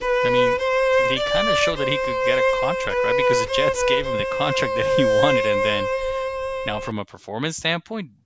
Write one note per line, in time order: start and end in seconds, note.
0.00 0.58 B4
0.58 1.16 C5
1.16 1.73 D5
1.76 2.88 C5
2.88 3.46 B4
3.47 3.74 C5
3.74 4.03 B4
4.03 6.91 C5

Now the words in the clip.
I mean he kind of showed that he could get a contract, right? Because the Jets gave him the contract that he wanted, and then now from a performance standpoint,